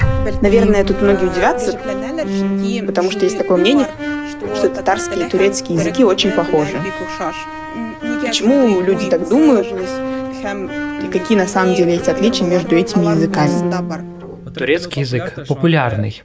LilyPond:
\new Staff \with { instrumentName = "double bass" } { \time 4/4 \tempo 4 = 135 c'4 g4 c'4 b4 | c'4 g2 g'4 | f'8 dis'8 d'4 c'4 f'4 | c'4 f16 c'8. d'4 dis'4~ |
dis'2 d'4 dis'4 | c'4 ais4 c'2 | d'4 dis'4 b4 c'4~ | c'8 ais8 gis8 g8 f2 | }